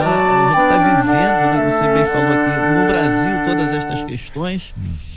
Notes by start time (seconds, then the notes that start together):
0.00 F#3 F#4 D5 A5
0.53 B3 D4 G5
0.79 C#4
1.05 D4 A4 F#5
1.55 A3 E5
1.80 C#4
2.05 D3 D4 F#5